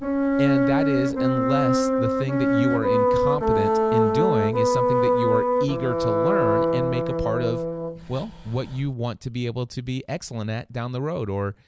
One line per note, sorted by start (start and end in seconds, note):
0.00 1.13 C#4
1.14 2.26 C4
2.26 2.80 C#4
2.80 3.37 B3
3.39 4.52 A3
4.52 5.65 B3
5.67 7.93 E3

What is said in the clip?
and that is unless the thing that you are incompetent in doing is something that you are eager to learn and make a part of, well, what you want to be able to be excellent at down the road or